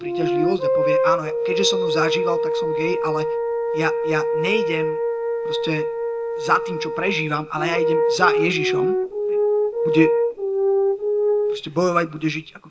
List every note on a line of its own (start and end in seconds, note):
0.00 0.58 F4
0.58 1.20 C5
1.22 7.56 A#4
7.57 7.72 F4
7.72 8.18 A#4
8.18 8.47 G#4
8.47 9.09 F#4
9.10 9.72 G#4
9.72 10.34 A#4
10.37 10.98 G4
10.98 11.60 G#4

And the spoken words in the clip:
príťažlivosť a povie, áno, keďže som ju zažíval, tak som gay, ale ja, ja nejdem proste za tým, čo prežívam, ale ja idem za Ježišom. Bude proste bojovať, bude žiť ako